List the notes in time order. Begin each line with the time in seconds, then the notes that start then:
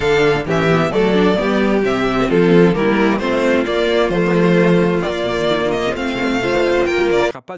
0.00 D3 D4 A4 F5
0.45 E3 C#4 G4 E5
0.71 B3
0.92 F#3 A3 A4 D5
1.13 D4
1.35 G3 B3 G4
1.83 C3 C4 E5
2.28 F3 F4 A4
2.73 G3 A#3 E4 A#4
3.18 A3 C4 F4 C5
3.66 A#3 D5
4.09 F3 A3 C5
5.02 A#3 D5
5.71 D#5
5.94 A3 C4 F5
6.41 F4 C5
6.85 A#3 A#4 G5
7.11 D5